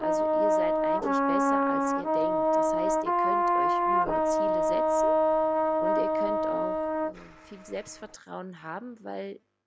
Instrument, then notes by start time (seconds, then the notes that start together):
trombone
0.00 D#4
1.04 C#4
2.03 D#4
3.05 F4
4.09 D#4